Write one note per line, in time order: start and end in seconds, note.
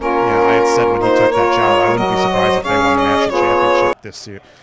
0.00 1.63 A#3
0.00 0.98 C#4
0.00 1.31 F4
0.00 1.00 A#4
0.98 1.31 D#4
0.98 1.31 C5
1.31 1.95 F4
1.31 2.30 A#4
1.31 1.97 C#5
1.64 1.97 G#3
1.95 2.63 F#3
1.95 2.61 F#4
1.95 2.63 D#5
2.31 2.62 C5
2.62 3.29 C#4
2.62 3.29 G#4
2.62 3.27 C#5
2.62 2.97 F5
2.98 3.29 D#5
3.29 3.93 B3
3.29 3.93 F4
3.29 3.93 G#4
3.29 3.93 C#5